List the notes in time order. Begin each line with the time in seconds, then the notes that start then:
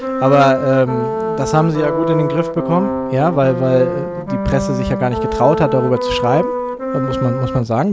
0.00 C4
0.86 A3
1.72 E3
2.54 C3
3.41 F3
4.26 G3
5.10 A3
5.92 B3
6.78 C4